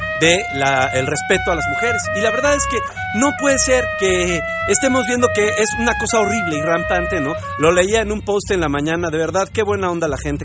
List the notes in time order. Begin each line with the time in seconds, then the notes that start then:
0.00 D#5
0.21 F5
1.13 F#5
1.57 F5
2.04 D#5
2.44 C#5
2.95 F#5
3.38 D#5
4.28 E5
4.72 F#5
5.19 D#5
5.62 G#5
6.08 F5
6.52 D#5
7.41 C#5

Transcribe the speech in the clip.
de respeto a las mujeres. Y la verdad es que no puede ser que estemos viendo que es una cosa horrible y rampante, ¿no? Lo leía en un post en la mañana, de verdad, qué buena onda la gente